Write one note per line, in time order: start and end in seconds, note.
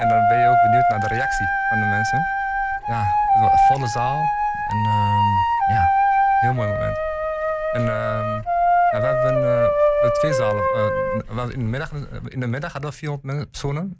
0.00 0.92 F5
0.92 2.80 G5
2.83 3.28 G#5
3.28 3.75 G5
3.75 4.68 G#5
4.68 5.60 A#5
5.60 6.54 G5
6.54 8.42 D#5
8.45 8.91 F5
8.91 9.35 D#5
9.35 10.29 D5
10.29 11.23 C5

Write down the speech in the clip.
En dan ben je ook benieuwd naar de reactie van de mensen. Ja, het was een volle zaal. En um, ja, heel mooi moment. En um, ja, we hebben, uh, we hebben twee zalen. Uh, in, de middag, in de middag hadden we 400 personen.